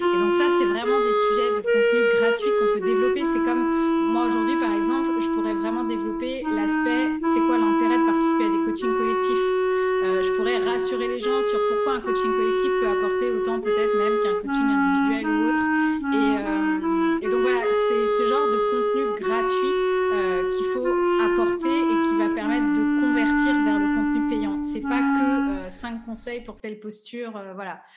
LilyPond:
\new Staff \with { instrumentName = "clarinet" } { \time 4/4 \tempo 4 = 75 f'4 gis'4 ais'4 gis'8 fis'8 | e'1 | dis'4 e'2 fis'4~ | fis'2 gis'4 fis'4~ |
fis'4 gis'4 cis'4 dis'4 | cis'8 dis'8 e'8 fis'8 gis'2 | fis'2 f'4 e'4 | d'2. cis'4 | }